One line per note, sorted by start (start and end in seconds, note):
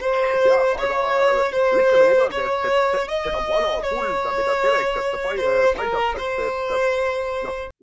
0.00 0.77 C5
0.78 1.52 C#5
1.52 2.29 C5
2.31 3.08 C#5
3.08 3.83 D#5
3.83 5.36 C#5
5.36 5.75 C5
5.77 6.15 A#4
6.17 7.71 C5